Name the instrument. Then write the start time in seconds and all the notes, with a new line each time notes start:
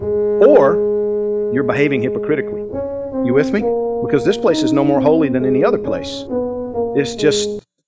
tuba
0.00 G#3
2.72 C#4
3.11 C4
3.60 A#3
4.49 D#4
4.94 C4
5.39 G#3
5.84 C#4
6.30 B3
6.73 A#3
7.16 G#3